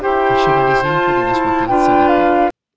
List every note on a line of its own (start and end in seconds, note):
0.00 0.84 E4
0.00 0.83 G4
0.00 1.69 C5
0.00 0.82 G5
0.82 1.26 F4
0.82 1.68 F4
0.82 1.66 A5
1.29 1.68 E4
1.67 2.51 D4
1.67 2.51 F4
1.67 2.51 B4
1.67 2.08 G5
2.08 2.50 F5